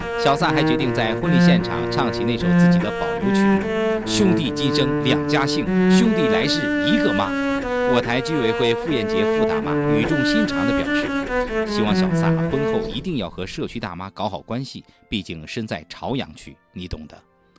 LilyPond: \new Staff \with { instrumentName = "cello" } { \time 4/4 \tempo 4 = 149 ais4 dis4 ais,4 f4 | ais,2 f4 ais4 | g4 a4 a,4 d4~ | d2 fis4 a4 |
d'2 cis'4 b4 | ais2 a2 | d4 d'4 cis'4 d'8 cis'8 | b8 a8 gis8 fis8 e4 a4 | }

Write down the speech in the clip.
小撒还决定在婚礼现场唱起那首自己的保留曲目：“兄弟今生两家姓，兄弟来世一个妈。”我台居委会傅艳杰傅大妈语重心长地表示，希望小撒婚后一定要和社区大妈搞好关系，毕竟身在朝阳区，你懂的。